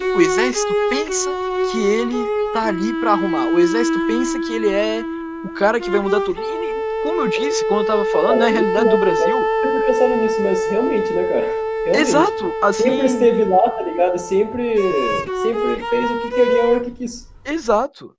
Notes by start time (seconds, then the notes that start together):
0.00 F#4
0.53 G#4
1.07 F#4
2.11 G#4
2.63 E4
5.78 F4
6.04 G4
6.35 A4
14.76 C#5
15.26 F#4
15.52 G#4
15.80 A#4
16.30 B4